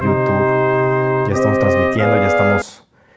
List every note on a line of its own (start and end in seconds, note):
0.00 1.31 C3
0.00 1.31 D#4
0.00 1.31 G4
0.00 1.30 C5
1.31 1.99 C4
1.31 1.96 G4
1.31 1.97 C5
1.31 1.98 D#5
1.98 2.62 B3
1.98 2.62 G#4
1.98 2.62 D5
1.98 2.62 F5